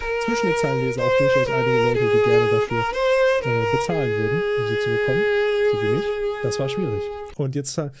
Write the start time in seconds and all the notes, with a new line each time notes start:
0.00 A#4
0.97 C5
1.45 A#4
1.94 G#4
2.69 A#4
2.93 C5
3.41 A#4
3.89 G#4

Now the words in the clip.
zwischen den Zeilen lese, auch durchaus einige Leute, die gerne dafür äh, bezahlen würden, um sie zu bekommen, so wie mich. Das war schwierig. Und jetzt,